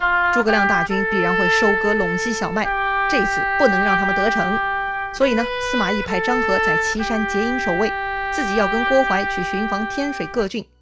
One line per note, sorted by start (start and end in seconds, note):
0.00 0.43 F4
0.46 0.89 G4
0.89 2.62 A4
2.62 5.20 G4
5.20 6.07 B4
6.08 6.95 A4
6.98 10.46 G4